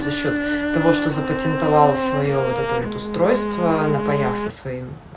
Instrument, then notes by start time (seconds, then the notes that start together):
cello
0.00 D4
1.12 C4
2.25 A#3
2.84 G#3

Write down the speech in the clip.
за счет того, что запатентовал свое вот это вот устройство на паях со своим